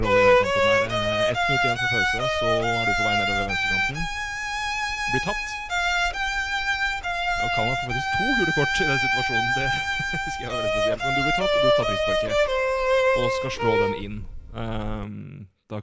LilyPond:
\new Staff \with { instrumentName = "violin" } { \time 4/4 \tempo 4 = 137 b'4 cis''4 dis''4 f''4 | fis''4 dis''4 f''2 | g''4 gis''2.~ | gis''4 f''4 g''2 |
f''2 g''2~ | g''1 | dis''4 f''4 d''4 dis''4 | d''8 c''2~ c''8 ais'4 | }